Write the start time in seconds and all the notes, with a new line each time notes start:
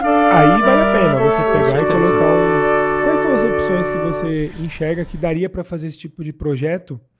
0.00 D4 A4 D5 F5
0.59 G3 A#4 E5
1.16 A3 A4 C#5
1.47 G4
1.72 D3 F#4 A4 D5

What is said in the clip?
Aí vale a pena você pegar e colocar um. Quais são as opções que você enxerga que daria para fazer esse tipo de projeto